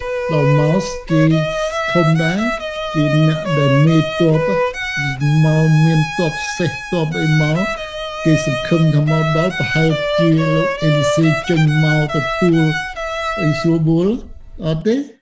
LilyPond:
\new Staff \with { instrumentName = "violin" } { \time 4/4 \tempo 4 = 139 b'2~ b'8 cis''8 dis''4 | e''4 fis''8 e''8 dis''2 | cis''4 dis''4 b'4 fis''4 | gis''1~ |
gis''8 fis''4 e''8 dis''2~ | dis''4 e''4 fis''4 d''4 | cis''4 d''4 e''8 fis''16 g''16 fis''4 | e''4 fis''4 e''2 | }